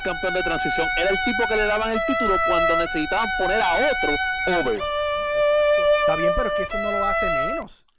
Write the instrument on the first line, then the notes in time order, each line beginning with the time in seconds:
violin
0.00 F#5
1.94 E5
2.85 F#5
4.78 D5
6.70 E5